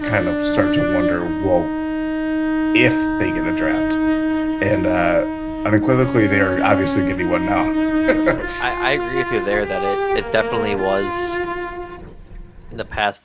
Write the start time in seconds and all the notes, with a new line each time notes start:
0.00 D4
1.19 D#4
6.00 C#4
7.17 D#4
8.41 F4
9.62 G4
10.19 A#3
10.78 F4